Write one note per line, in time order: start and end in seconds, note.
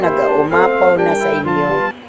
0.00 0.48 A#3
0.00 0.25 E4
0.00 0.49 G4
0.00 0.50 C5
0.25 0.49 D4
0.49 0.95 A3
0.49 0.96 C4
0.49 0.95 C5
0.49 0.97 F5
0.95 1.42 G3
0.95 1.19 D4
0.95 1.42 A#4
0.95 1.45 G5
1.19 1.43 E4
1.44 1.67 F3
1.44 1.91 F4
1.44 1.68 A4
1.44 1.91 A5
1.67 1.91 G3
1.67 1.91 B4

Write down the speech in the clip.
nag-aumapaw na sa inyo,